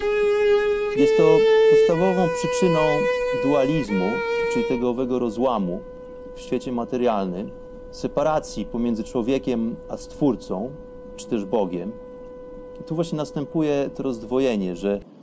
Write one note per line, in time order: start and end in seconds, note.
0.00 0.95 G#4
0.95 1.91 A4
1.91 3.85 B4
3.88 4.82 A#4
4.82 14.98 B4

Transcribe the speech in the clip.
Jest to podstawową przyczyną dualizmu, czyli tego owego rozłamu w świecie materialnym, separacji pomiędzy człowiekiem a stwórcą, czy też Bogiem. Tu właśnie następuje to rozdwojenie, że